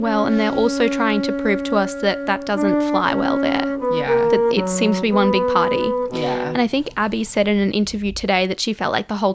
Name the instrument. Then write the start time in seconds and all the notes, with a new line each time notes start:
bassoon
0.00 C#4
2.54 D4
3.03 C#4
3.78 B3
4.06 A#3
4.54 F#3
5.09 B3
6.08 B2